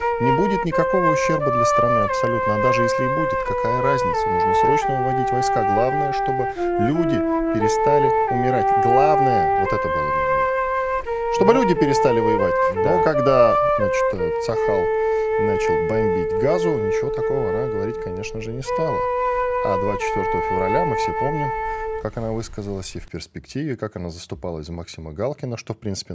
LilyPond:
\new Staff \with { instrumentName = "flute" } { \time 4/4 \tempo 4 = 87 ais'4 c''4 d''4 c''4~ | c''4 b'4 a'4 g'4~ | g'4. f'8 e'4 a'4 | g'2 c''2 |
ais'4 a'8 ais'8 c''8 a'8 d''4 | c''8 ais'8 a'2.~ | a'2. b'4~ | b'4 a'2. | }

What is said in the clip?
Не будет никакого ущерба для страны абсолютно. А даже если и будет, какая разница? Нужно срочно выводить войска. Главное, чтобы люди перестали умирать. Главное, вот это было для нее. Чтобы Но... люди перестали воевать. Да. Но когда, значит, Цахал начал бомбить газу, ничего такого она говорить, конечно же, не стала. А 24 февраля мы все помним, как она высказалась и в перспективе, как она заступалась за Максима Галкина, что, в принципе,